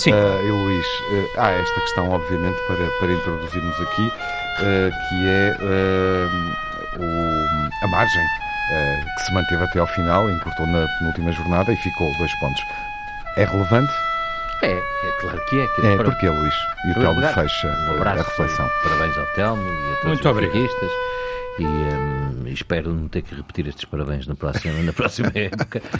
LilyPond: \new Staff \with { instrumentName = "oboe" } { \time 4/4 \tempo 4 = 86 b'2 ais'4 b'4~ | b'4 dis''4 f''4 fis''4 | dis''2 e''4 a''4 | gis''4 fis''4 e''4 fis''4 |
gis''2. e''4~ | e''4 cis''4 d''4 e''4 | fis''4 e''4 d''2 | cis''4 b'2 a'4 | }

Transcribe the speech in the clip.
Uh, e Luís, uh, há esta questão, obviamente, para, para introduzirmos aqui, uh, que é o, a margem eh, que se manteve até ao final, encurtou na penúltima jornada e ficou dois pontos. É relevante? É, é claro que é. é, para... porquê, Luís? E o Telmo fecha um abraço, a reflexão. Parabéns ao Telmo e a todos Muito os benfiquistas e um, espero não ter que repetir estes parabéns na próxima, na próxima época.